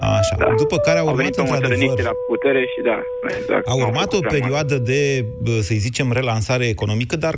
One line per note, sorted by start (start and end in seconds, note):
0.00 0.36 E5
0.37 0.72 A4
0.74 1.06 D5
1.06 5.84 B4